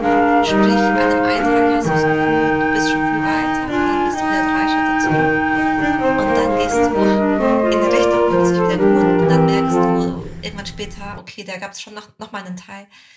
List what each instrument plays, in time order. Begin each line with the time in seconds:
0.00 double bass G#3, clarinet D4, saxophone A#4, flute F5
0.45 double bass G3, clarinet D#4, flute D#5
0.69 flute F5
0.93 double bass G#3, saxophone C5
1.38 double bass A#3, clarinet D4, saxophone A#4
1.85 double bass D#3, clarinet D#4, flute G5
3.24 double bass D#4
3.67 double bass D4, clarinet F4, flute G#5
4.13 double bass D#4, clarinet D#4, flute G5
5.10 double bass D#3
5.55 double bass D#4
5.81 double bass D4
5.99 double bass C4, saxophone C5
6.27 double bass A#3
6.44 double bass G#3, flute F5
6.69 double bass A#3, clarinet D4, saxophone A#4
6.92 double bass G3, clarinet D#4, flute D#5
7.17 clarinet D4
7.38 double bass A3, clarinet C4, saxophone C5
7.62 clarinet F4
7.84 double bass A#3, flute D5
8.08 saxophone A#4
8.30 double bass F3, flute C5
8.55 saxophone A4
8.67 clarinet D#4
8.77 double bass G3, clarinet D4, saxophone G4, flute A#4
9.01 double bass F3
9.23 double bass E3, clarinet C4
9.68 double bass F3, saxophone F4, flute A4